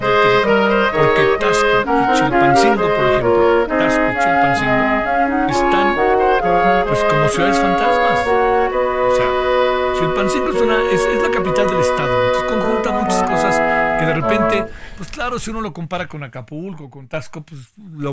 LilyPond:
<<
  \new Staff \with { instrumentName = "flute" } { \time 4/4 \tempo 4 = 131 dis''1 | fis''4 f''4 dis''4 cis''4 | dis''4 f''4 dis''4 f''8 fis''8 | gis''4 fis''4 f''4 dis''4 |
f''2 fis''4 dis''4~ | dis''2. cis''4~ | cis''4 dis''2.~ | dis''4 e''2 cis''4 | }
  \new Staff \with { instrumentName = "oboe" } { \time 4/4 c''4 ais'8 c''8 cis''4 c''4 | ais'4 gis'8 ais'8 c''4 ais'4 | gis'1 | cis''4. c''8 cis''4 c''4 |
cis''2. b'4~ | b'2. cis''4~ | cis''4 b'2.~ | b'8 a'8 gis'2 e'4 | }
  \new Staff \with { instrumentName = "clarinet" } { \time 4/4 gis'4 ais'4 gis'8 g'8 gis'4 | cis'8 dis'8 f'8 g'8 gis'8 fis'8 f'4 | dis'4 cis'4 c'4 cis'8 dis'8 | f'4 fis'4 gis'2~ |
gis'2 fis'2~ | fis'1~ | fis'1 | b2. a4 | }
  \new Staff \with { instrumentName = "bassoon" } { \time 4/4 gis4 g4 dis4 gis4 | ais8 c'8 cis'4 gis4 ais4 | c'4 cis'4 gis4 cis'4 | cis4 dis4 f8 fis8 gis4 |
cis'4 b4 ais4 b4~ | b2. ais4~ | ais4 b2~ b8 a8 | gis8 fis8 e2 a,4 | }
>>